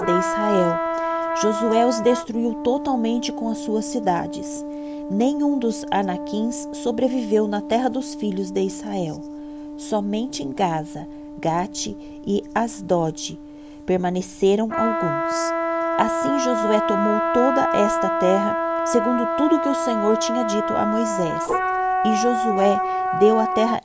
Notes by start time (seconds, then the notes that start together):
0.00 E4
2.25 D4
14.70 E4
21.51 F#4